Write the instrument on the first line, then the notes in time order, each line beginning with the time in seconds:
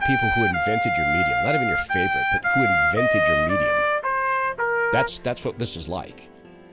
trumpet
0.00 G5
0.53 F5
1.88 G5
2.43 F5
2.95 D#5
3.48 D5
4.03 C5
4.58 A#4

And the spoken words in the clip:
people who invented your medium, not even your favorite, but who invented your medium. That's, that's what this is like.